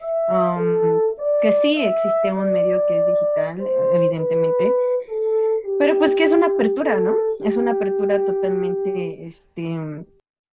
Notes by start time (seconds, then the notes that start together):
0.00 E5
0.56 A4
1.18 D5
1.76 E5
2.35 D5
3.58 C5
4.15 B4
5.07 A4
5.63 G4
6.82 A4
7.40 G4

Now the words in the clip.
um, que sí existe un medio que es digital, evidentemente, pero pues que es una apertura, ¿no? Es una apertura totalmente, este,